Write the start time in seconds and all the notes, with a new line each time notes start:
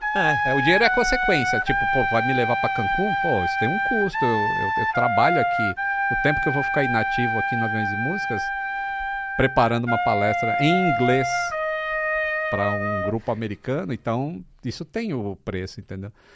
0.00 G#5
0.82 F#5
1.66 G5
4.12 A5
4.94 F5
5.75 G5
9.86 F5
11.51 D#5